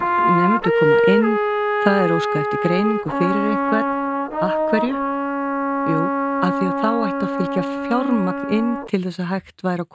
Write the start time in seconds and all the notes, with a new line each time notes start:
0.00 F4
0.63 A#4
1.22 G#4
3.10 C#4
4.31 D#4
4.88 C#4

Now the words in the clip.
nefndu koma inn, það er óska eftir greiningu fyrir einhvern, akkverju? Jú, að því að þá ætti að fylgja fjármagn inn til þess að hægt væri að